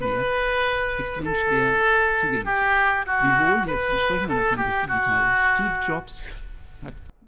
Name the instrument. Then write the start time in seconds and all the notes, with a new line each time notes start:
oboe
0.00 B4
1.25 A4
2.45 G4
3.06 F#4
3.67 B4
4.28 A4
4.56 G4
4.87 F#4